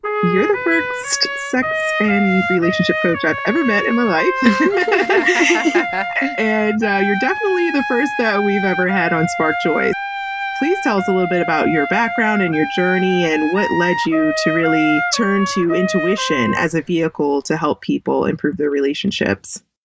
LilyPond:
\new Staff \with { instrumentName = "trumpet" } { \time 4/4 \tempo 4 = 115 gis'4 b'4 cis''4 dis''4 | f''4 dis''4 cis''2 | c''4 f''2.~ | f''4 g''4 gis''2 |
g''4 f''2 g''4~ | g''4 f''2. | g''4. gis''8 ais''4 dis''4 | f''4 cis''4 dis''4 c''4 | }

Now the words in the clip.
You're the first sex and relationship coach I've ever met in my life. and uh, you're definitely the first that we've ever had on Spark Joy. Please tell us a little bit about your background and your journey and what led you to really turn to intuition as a vehicle to help people improve their relationships.